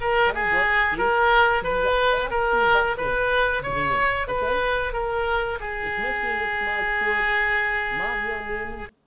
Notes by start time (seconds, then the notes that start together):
0.00 A#4
0.34 G#4
0.97 A#4
1.64 B4
2.30 A#4
2.97 B4
3.63 C#5
4.27 B4
4.93 A#4
5.60 G#4